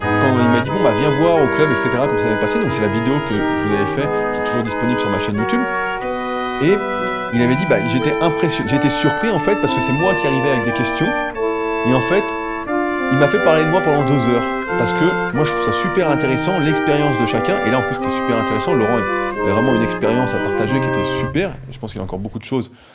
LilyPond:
<<
  \new Staff \with { instrumentName = "oboe" } { \time 4/4 \tempo 4 = 90 gis'8 ais'8 b'4 cis''4 b'4 | ais'2 gis'4 b'4 | cis''4 dis''4 e''4 g''4~ | g''4 fis''4 a''2 |
g''4 a''2 f''4~ | f''4 e''4 f''4 d''4 | g''2 f''4 dis''4 | d''4 c''4 b'4 c''4 | }
  \new Staff \with { instrumentName = "trumpet" } { \time 4/4 dis'4 gis'4 ais'4 gis'4~ | gis'4 g'4 dis'4 gis'4 | ais'4 b'2. | a'2. d''4~ |
d''4 cis''2 d''4~ | d''4 c''2 ais'4~ | ais'4. c''8 d''4 c''4 | b'4 c''8 gis'8 g'2 | }
  \new Staff \with { instrumentName = "saxophone" } { \time 4/4 b8 cis'8 dis'4 e'4 dis'4 | e'4 dis'8 cis'8 b4 dis'4 | fis'2 b4 e'4~ | e'4 d'4. e'8 f'4 |
e'8 d'8 e'2 f'4 | g'2 a'4 f'4 | dis'4 g'2.~ | g'8 f'8 dis'4 d'8 dis'16 f'16 dis'4 | }
  \new Staff \with { instrumentName = "tuba" } { \time 4/4 gis,4 gis4 g4 gis4 | cis4 dis4 gis2 | fis4 b4 g8 fis8 e4 | a4 d'4. c'8 ais4~ |
ais4 a2 d'8 c'8 | b4 c'4 f4 ais4 | dis4 dis'4 b4 c'4 | g4 gis8 f8 g4 c4 | }
>>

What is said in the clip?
quand il m'a dit, bon, bah, viens voir au club, etc., comme ça avait passé, donc c'est la vidéo que je vous avais fait, qui est toujours disponible sur ma chaîne YouTube. Et il avait dit, bah, j'étais j'étais surpris en fait, parce que c'est moi qui arrivais avec des questions. Et en fait, il m'a fait parler de moi pendant deux heures. Parce que moi, je trouve ça super intéressant, l'expérience de chacun. Et là, en plus, c'était super intéressant. Laurent avait vraiment une expérience à partager qui était super. Je pense qu'il a encore beaucoup de choses